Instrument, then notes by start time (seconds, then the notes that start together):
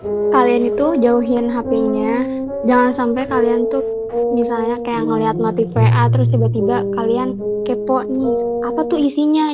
tuba
0.02 G#3
0.80 C#4
1.64 C4
2.46 C#4
3.28 A3
4.11 A#3
4.93 D#3
5.32 F3
5.75 A#2
6.57 G3
7.38 G#3
8.22 A#3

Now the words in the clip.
kalian itu jauhin HP-nya. Jangan sampai kalian tuh misalnya kayak ngeliat notif WA terus tiba-tiba kalian kepo nih. Apa tuh isinya?